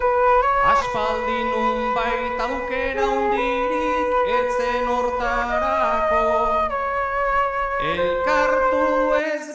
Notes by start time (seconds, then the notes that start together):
0.00 B4
0.41 C#5
0.81 B4
2.94 G#4
3.36 B4
5.23 C#5
5.49 D#5
6.69 C#5
7.96 C5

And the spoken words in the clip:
Aspaldi nun baita aukera hundirik etzen hortarako. Elkartu ez